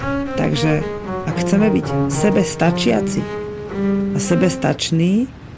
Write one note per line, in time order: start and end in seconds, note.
0.00 0.26 C#4
0.26 0.53 C4
0.53 0.80 A#3
0.80 1.05 G#3
1.05 1.31 F#3
1.33 1.58 F3
1.58 1.85 D#3
1.86 2.13 C#3
2.13 2.66 D#3
2.67 2.93 F3
2.93 3.17 G3
3.17 3.70 G#3
3.72 4.25 G3
4.25 4.76 C4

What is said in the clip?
Takže ak chceme byť sebe stačiaci a sebestační,